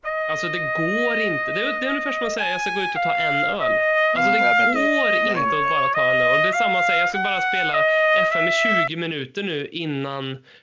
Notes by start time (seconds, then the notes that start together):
0.04 D#5
2.38 G#5
2.95 F5
3.59 D#5
4.16 F5
4.74 D#5
5.34 C#5
5.94 D#5
6.52 F5
7.13 F#5
7.73 D#5
8.31 E5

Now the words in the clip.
Alltså det går inte. Det är, det är ungefär som att säga jag ska gå ut och ta en öl. Alltså Mm, det ja, men det- går nej, inte nej, att bara ta en öl. Det är samma säga jag ska bara spela FM i 20 minuter nu innan